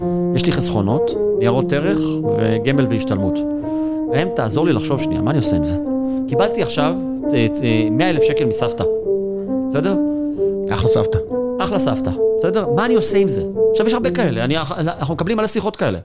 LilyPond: \new Staff \with { instrumentName = "tuba" } { \time 4/4 \tempo 4 = 133 f2 ais8 gis8 g8 f8 | dis4 ais4 c'4 d'4 | dis'4 ais4 dis4 dis'4 | d'4 c'4 ais4 c'4 |
d'4 dis'4 a4 ais8 a8 | g4 c'4 d'4 g4 | a4 b4 c'4 a4 | ais8 a8 g4 a4 f4 | }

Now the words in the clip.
יש לי חסכונות, ניירות ערך וגמל והשתלמות. ראם, תעזור לי לחשוב שנייה, מה אני עושה עם זה? קיבלתי עכשיו אה, אה, 100 אלף שקל מסבתא, בסדר? אחלה סבתא. אחלה סבתא, בסדר? מה אני עושה עם זה? עכשיו, יש הרבה כאלה, אני, אנחנו מקבלים מלא שיחות כאלה.